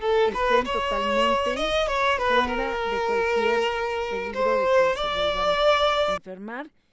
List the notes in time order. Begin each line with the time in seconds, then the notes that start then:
0.00 A4
0.33 B4
0.65 C#5
1.56 D#5
1.87 C#5
2.18 B4
2.47 A#4
4.34 C5
4.95 D5